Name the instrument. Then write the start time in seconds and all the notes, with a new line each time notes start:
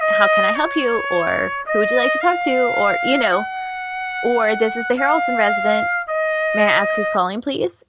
trumpet
0.00 D#5
0.54 C#5
1.66 D#5
2.20 F5
3.31 F#5
4.97 F5
6.07 D#5